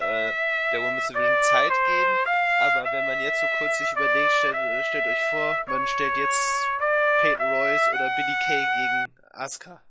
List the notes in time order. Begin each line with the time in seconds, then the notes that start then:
0.00 E5
1.13 D5
1.69 C5
2.25 F5
2.84 E5
3.95 D5
4.53 E5
5.67 C#5
6.80 D5
7.38 E5
7.93 F#5